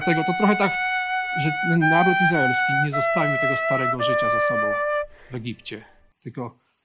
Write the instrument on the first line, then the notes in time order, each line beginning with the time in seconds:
trumpet
0.00 F#5
1.80 G5
2.32 F#5
2.92 E5
3.98 D5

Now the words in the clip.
tego, to trochę tak, że ten naród izraelski nie zostawił tego starego życia za sobą w Egipcie, tylko